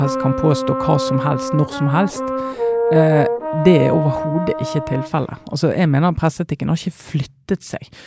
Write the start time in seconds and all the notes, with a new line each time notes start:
0.00 C4
1.69 C#4
2.13 C4
2.56 A#3
3.40 D#4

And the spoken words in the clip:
helst kan påstå hva som helst, når som helst. Uh, det er overhodet ikke tilfellet. Altså, jeg mener Presseetikken har ikke flyttet seg.